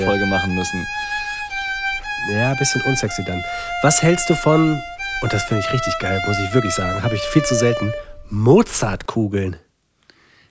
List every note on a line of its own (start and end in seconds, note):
0.00 0.48 G5
0.48 1.49 G#5
1.49 2.00 G5
2.03 2.52 G#5
2.52 3.03 G5
3.07 4.98 F5
4.98 5.23 G5
5.23 5.49 F5
5.50 6.00 E5
6.00 6.50 F5
6.50 7.01 E5
7.03 8.05 D5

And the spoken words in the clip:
Reihenfolge machen müssen. Ja, ein bisschen unsexy dann. Was hältst du von, und das finde ich richtig geil, muss ich wirklich sagen, habe ich viel zu selten, Mozartkugeln.